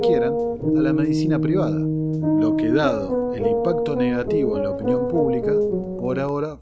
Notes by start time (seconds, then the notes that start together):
0.00 A#3
0.62 D#3
2.22 D#4
2.82 C#4
3.08 B3
3.40 A#3
3.95 B3
4.26 G#3
4.52 C#4
4.84 B3
5.14 A#3
5.41 G#3
5.70 F#3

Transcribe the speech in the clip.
quieran, a la medicina privada. Lo que dado el impacto negativo en la opinión pública, por ahora